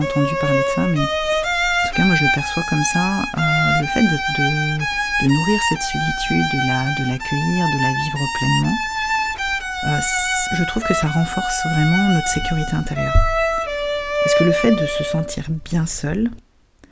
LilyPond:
\new Staff \with { instrumentName = "violin" } { \time 4/4 \tempo 4 = 125 cis''2 dis''4 f''4 | g''4 gis''2 f''4 | g''2 gis''4 ais''4 | g''2. a''4~ |
a''4 ais''4 a''4. g''8 | fis''2~ fis''8 e''8 fis''4~ | fis''2. e''4~ | e''8 d''2.~ d''8 | }